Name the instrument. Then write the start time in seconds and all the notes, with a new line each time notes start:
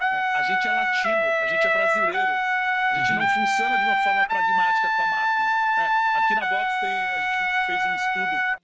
trumpet
0.00 F#5
1.04 E5
2.13 F#5
3.19 G5
4.29 A5
6.41 F#5